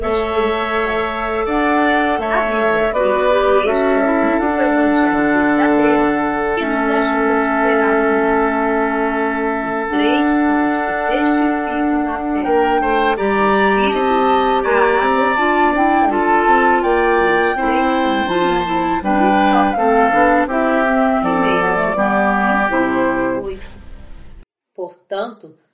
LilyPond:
<<
  \new Staff \with { instrumentName = "flute" } { \time 4/4 \tempo 4 = 82 e''2 fis''4 e''4 | d''4 e''4 fis''2~ | fis''4 e''2.~ | e''4. fis''2~ fis''8~ |
fis''4 g''4 ais''4 a''4 | ais''4 a''8 g''8 a''4 g''4~ | g''4 a''4 g''4 f''4 | e''4 d''2 c''4 | }
  \new Staff \with { instrumentName = "oboe" } { \time 4/4 cis''2 d''4 cis''4 | b'4 a'2.~ | a'1~ | a'1~ |
a'4 ais'8 c''8 d''4 dis''4 | d''2 a'4 d''4 | c''2 b'4 a'4 | g'4 a'4 g'2 | }
  \new Staff \with { instrumentName = "clarinet" } { \time 4/4 a'1 | fis'8 g'8 fis'8 e'8 d'2~ | d'4 cis'2.~ | cis'4. d'2~ d'8~ |
d'2 g'2~ | g'4 f'8 e'8 f'2 | e'4 f'8 e'8 d'4 c'8 d'8 | e'8 c'4 b16 a16 b4 e'4 | }
  \new Staff \with { instrumentName = "bassoon" } { \time 4/4 a2 d'4 a4 | b4 cis'4 d'4 d4~ | d4 a2.~ | a4. d'2~ d'8~ |
d'4 ais8 a8 g4 c'4 | ais8 c'8 d'4. c'8 ais4 | c'4 f4 g4 a8 b8 | c'4 f4 g4 c4 | }
>>